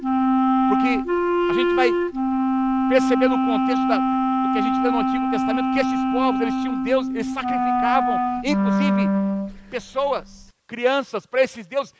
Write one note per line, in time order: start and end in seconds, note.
0.00 1.04 C4
1.04 2.10 F4
2.11 7.38 C4
7.39 8.44 B3
8.44 9.49 G3